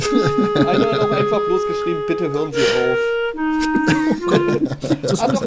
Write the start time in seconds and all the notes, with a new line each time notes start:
0.00 G#4
2.51 A#4
3.33 D#4
4.18 F4